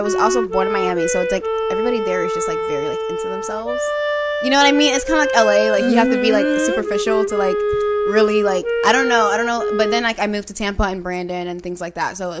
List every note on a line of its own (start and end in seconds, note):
0.00 0.45 F#4
0.48 0.94 A4
0.94 1.39 B4
1.40 3.64 A4
3.64 4.55 D5
4.59 5.04 B4
5.04 5.92 C5
5.92 6.36 B4
6.36 6.81 C5
6.82 7.05 G#4
7.05 7.27 G4
7.27 8.62 G#4
8.62 9.53 A#4
9.56 10.02 G#4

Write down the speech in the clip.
was also born in Miami, so it's like everybody there is just like very like into themselves. You know what I mean? It's kind of like LA. Like you have to be like superficial to like really like I don't know, I don't know. But then like I moved to Tampa and Brandon and things like that, so it